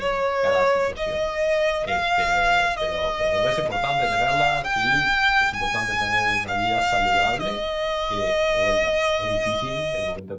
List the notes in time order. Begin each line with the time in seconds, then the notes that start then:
0.00 C#5
0.96 D#5
1.86 F5
2.76 D#5
3.71 F5
4.63 G5
5.53 G#5
6.47 F5
7.39 D#5